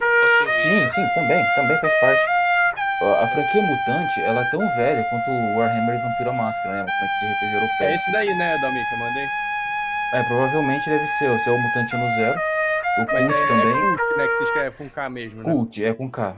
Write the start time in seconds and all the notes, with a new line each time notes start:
0.01 A#4
0.45 D#5
0.92 F5
1.83 D#5
2.26 F5
2.76 G5
4.58 F5
6.87 G5
8.25 G#5
11.90 F5
12.36 D#5
12.83 F5
13.07 D#5
13.28 C#5
13.73 C5
13.98 A#4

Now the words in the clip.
Posso ser o Sim, vídeo? sim, também, também faz parte. A franquia Mutante, ela é tão velha quanto o Warhammer e Vampiro à Máscara, né? Uma franquia de RPG É europeia. esse daí, né, Dalmi, que eu mandei? É, provavelmente deve ser, se é o Mutante Ano Zero. O Mas Cult é, também. é cult, né, que se escreve com K mesmo, né? Cult, é com K.